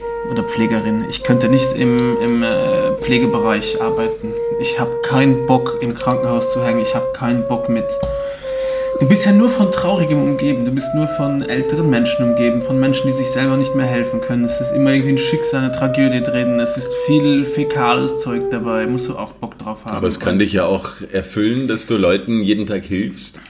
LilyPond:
\new Staff \with { instrumentName = "horn" } { \time 4/4 \tempo 4 = 100 ais'2 c''4 ais'4 | c''4 ais'4 a'4 ais'4~ | ais'2 c''2 | cis''2 c''2~ |
c''2 e''4 a'4 | d''4 c''2. | d''4 ais'4 dis''4 d''4 | b'4 a'4. g'8 fis'4 | }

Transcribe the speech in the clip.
oder Pflegerin. Ich könnte nicht im, im äh, Pflegebereich arbeiten. Ich habe keinen Bock im Krankenhaus zu hängen. Ich habe keinen Bock mit Du bist ja nur von Traurigem umgeben. Du bist nur von älteren Menschen umgeben, von Menschen, die sich selber nicht mehr helfen können. Es ist immer irgendwie ein Schicksal, eine Tragödie drin. Es ist viel fäkales Zeug dabei. Musst du auch Bock drauf haben. Aber es kann dich ja auch erfüllen, dass du Leuten jeden Tag hilfst.